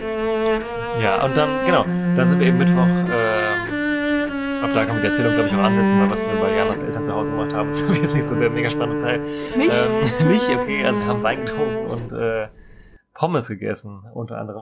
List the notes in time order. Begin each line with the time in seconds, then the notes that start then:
0.00 A3
0.61 A#3
1.21 C4
1.85 F3
3.06 F4
3.69 D4
4.28 C#4
4.90 D4
5.49 G3
6.10 A3
6.75 D3
9.50 A3
10.09 B3
10.66 G#3
11.35 A3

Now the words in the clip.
Ja, und dann, genau, dann sind wir eben Mittwoch, ähm, ab da können wir die Erzählung, glaube ich, auch ansetzen, weil was wir bei Janas Eltern zu Hause gemacht haben, ist, glaube ich, jetzt nicht so der mega spannende Teil. Nicht? Ähm, nicht, okay, also wir haben Wein getrunken und äh, Pommes gegessen, unter anderem.